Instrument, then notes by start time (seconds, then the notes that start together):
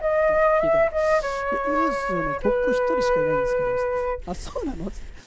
flute
0.00 D#5
0.59 E5
0.91 D#5
1.21 C#5
2.42 B4